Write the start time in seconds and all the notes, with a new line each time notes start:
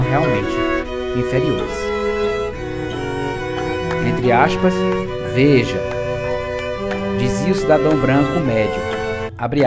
0.00 B3 D#4 F#4 B4
0.42 E4 C#5
0.85 F#4 B4 D#5
1.66 G#3 G#4 E5
2.54 D#3 F#4 F#5
2.93 C#3 A#4
3.37 D#3 B4
3.80 E3
4.22 F#3 A#4 C#5
5.05 B3 B4 D5
6.76 G3 G4
7.59 C4 C5 E5
8.45 A3 A4 F#5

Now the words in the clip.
realmente inferiores. Entre aspas, veja, dizia o cidadão branco médio, abre